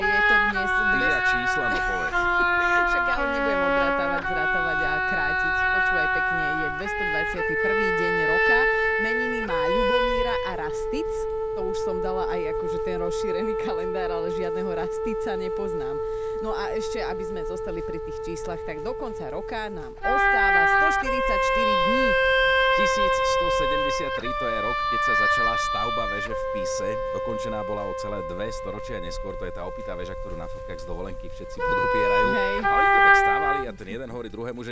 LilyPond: \new Staff \with { instrumentName = "oboe" } { \time 4/4 \tempo 4 = 57 gis'8 fis'4. f'4 cis'4 | fis'2~ fis'8 gis'8 a'4~ | a'4 b'4 a'2~ | a'1~ |
a'2. g'4 | c''2. d''4~ | d''4 c''2.~ | c''2 b'4 g'4 | }